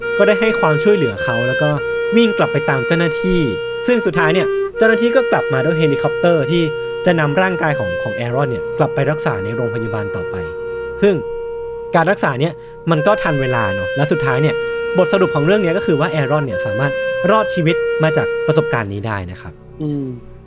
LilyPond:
\new Staff \with { instrumentName = "clarinet" } { \time 4/4 \tempo 4 = 102 ais'2 c''4 ais'4~ | ais'2. g'4 | ais'1~ | ais'4 c''4 ais'2~ |
ais'1~ | ais'2 c''2 | ais'1 | c''2 ais'2 | }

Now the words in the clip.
ก็ได้ให้ความช่วยเหลือเขาแล้วก็วิ่งกลับไปตามเจ้าหน้าที่ซึ่งสุดท้ายเนี่ยเจ้าหน้าที่ก็กลับมาด้วยเฮลิคอปเตอร์ที่จะนำร่างกายของของแอรอนเนี่ยกลับไปรักษาในโรงพยาบาลต่อไปซึ่งการรักษาเนี่ยมันก็ทันเวลาเนาะและสุดท้ายเนี่ยบทสรุปของเรื่องเนี้ยก็คือว่าแอรอนเนี่ยสามารถรอดชีวิตมาจากประสบการณ์นี้ได้นะครับ อืม